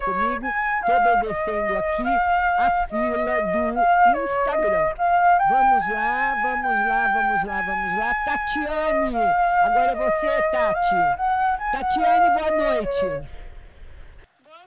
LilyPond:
\new Staff \with { instrumentName = "flute" } { \time 4/4 \tempo 4 = 145 cis''4 gis''4 f''4 dis''4~ | dis''4 f''2 dis''4~ | dis''4 f''4 cis''4 dis''4 | f''4 g''4 gis''2 |
g''2 gis''2~ | gis''4 dis''4 f''2 | dis''2 f''4 fis''4 | gis''8 fis''8 f''4 dis''4 cis''4 | }